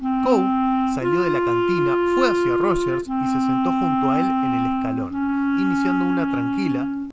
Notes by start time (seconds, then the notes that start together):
0.00 C4
1.01 F4
3.05 C4
5.09 C#4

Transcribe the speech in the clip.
Coe salió de la cantina, fue hacia Rogers y se sentó junto a él en el escalón, iniciando una tranquila